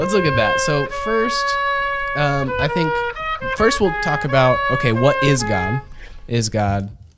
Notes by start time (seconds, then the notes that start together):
0.00 C5
0.89 C#5
2.47 B4
2.68 A#4
3.15 D#5
3.40 C5
3.57 C#5
3.83 G#4
4.27 C#5
4.94 C5
5.38 G#4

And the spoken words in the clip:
Let's look at that. So first, um, I think first we'll talk about okay, what is God? Is God